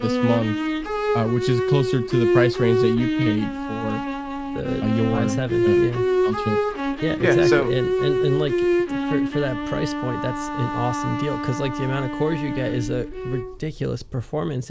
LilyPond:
\new Staff \with { instrumentName = "viola" } { \time 4/4 \tempo 4 = 142 b4 dis'4 gis'4 fis'4~ | fis'4 f'4 fis'4 dis'4 | cis'2. c'4~ | c'4 f'4 fis'4 gis'4 |
cis'8 dis'8 f'4 fis'2 | f'4 cis'4 d'2~ | d'1~ | d'2. fis'4 | }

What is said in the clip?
this month, uh, which is closer to the price range that you paid for The uh, your, i7, uh, yeah. L chip. Yeah, Yeah, exactly. so- and, and and like for for that price point, that's an awesome deal because like the amount of cores you get is a ridiculous performance